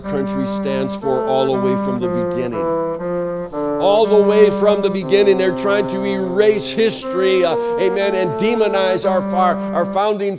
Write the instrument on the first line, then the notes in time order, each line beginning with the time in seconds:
bassoon
0.03 G3
1.00 A3
1.51 G3
1.99 F3
2.50 E3
2.98 F3
3.50 D3
4.02 G3
5.00 C3
7.01 C4
7.49 A#3
7.99 A3
9.01 G3